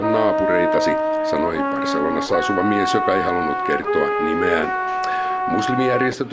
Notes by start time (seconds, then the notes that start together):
0.00 D#4
1.53 C#4
2.31 F#4
3.84 G#4
4.60 F#4